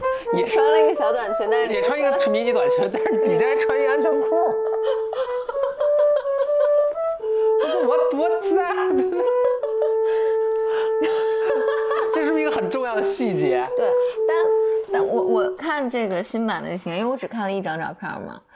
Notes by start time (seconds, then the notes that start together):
0.01 C5
0.25 A#4
0.50 A4
0.94 D5
1.25 E5
1.46 A4
1.72 B4
1.96 C#5
2.43 B4
2.91 A4
5.23 B4
5.51 C#5
5.77 D5
6.22 C#5
6.46 D5
6.94 E5
7.20 A4
7.68 B4
8.17 A4
8.41 G4
8.66 F#4
9.14 B4
9.61 A4
12.92 G4
13.18 F#4
13.67 B4
14.14 A4
14.88 G4
15.10 F#4